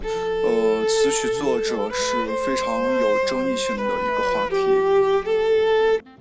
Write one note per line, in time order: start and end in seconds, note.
0.03 1.90 A4
1.90 2.27 B4
2.27 3.77 C5
3.77 4.50 B4
4.50 5.25 G4
5.25 6.00 A4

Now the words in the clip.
呃词曲作者是非常有争议性的一个话题。